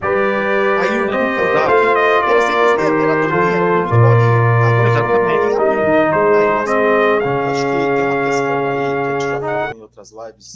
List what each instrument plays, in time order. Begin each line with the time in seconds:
0.01 tuba G3, trombone G4, horn B4, trumpet D5
1.11 tuba C4, horn C5, trumpet D#5
1.37 tuba A#3
1.67 tuba A3, trombone F4, trumpet F5
1.95 trumpet D#5
2.21 tuba A#3, horn A#4, trumpet D5
2.77 tuba D#3, trombone G4, trumpet C5
3.30 tuba F3, trombone F4, horn A4
3.88 tuba A#2, horn A#4, trumpet D5
5.02 tuba A#3
5.30 tuba G#3
5.57 tuba G3, trombone D#4, trumpet D#5
5.83 tuba D#3
6.11 tuba G#3, horn G#4, trumpet C5
6.65 trombone C4, trumpet D#5
7.20 tuba C#3, trombone C#4, trumpet F5
9.41 trombone D#4, trumpet F#5